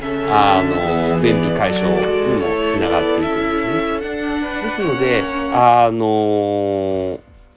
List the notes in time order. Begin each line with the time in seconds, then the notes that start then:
0.00 C#3 C#4 A4 E5
0.40 D3
0.82 E3 B3 G#4
1.23 D5
1.62 F#3 F#4 A4
2.05 G#3
2.39 A3 E4 C#5
2.81 B3 D5
3.21 C#4 E5
4.00 D4 F#5
4.41 B4
4.79 A#3 C#4 C#5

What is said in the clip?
あの便秘解消にもつながっていくんですよね。ですのであの